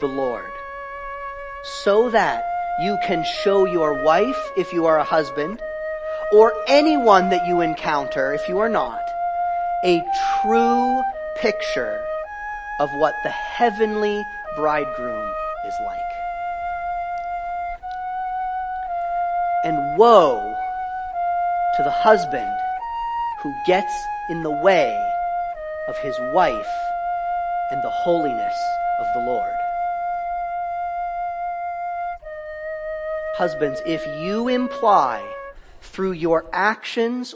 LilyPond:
\new Staff \with { instrumentName = "flute" } { \time 4/4 \tempo 4 = 54 cis''2 f''4 dis''4 | cis''4 dis''4 f''4 dis''4 | f''4 g''4 dis''4 gis''4~ | gis''4 dis''4 f''2 |
fis''4 f''4 fis''4 f''4 | fis''8 ais''8 gis''4 f''4 dis''4 | f''1~ | f''4 dis''2 cis''4 | }